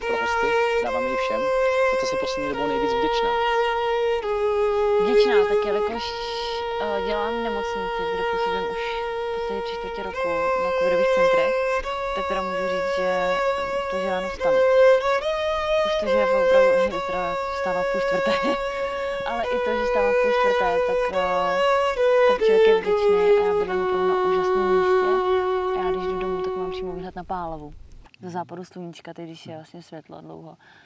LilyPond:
\new Staff \with { instrumentName = "violin" } { \time 4/4 \tempo 4 = 71 ais'4 c''2 ais'4~ | ais'4 gis'2 ais'4~ | ais'1 | c''2 cis''2~ |
cis''4 c''8. cis''16 dis''4 c''4 | cis''2. b'4~ | b'4 cis''4 b'8 a'8 gis'4 | fis'1 | }